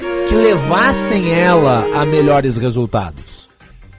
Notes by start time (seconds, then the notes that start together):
0.00 A#3 F4 A#4 C#5
0.29 G#3
0.59 G3 D#4 D#5
0.89 C#5
1.19 G#3 B4
1.49 G#4
1.77 D#3 A#4
2.10 G4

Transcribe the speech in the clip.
que levassem ela a melhores resultados.